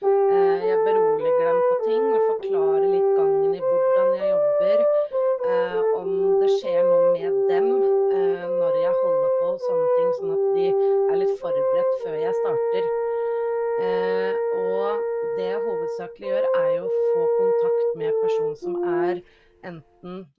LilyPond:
\new Staff \with { instrumentName = "horn" } { \time 4/4 \tempo 4 = 100 g'4 a'4 b'4 a'4 | g'2 c''4 d''4~ | d''8 c''8 b'8 a'8 g'4 c''4 | g'2 c''2 |
b'4 g'2 c''4 | ais'1~ | ais'2. c''4 | ais'2 a'4 f'4 | }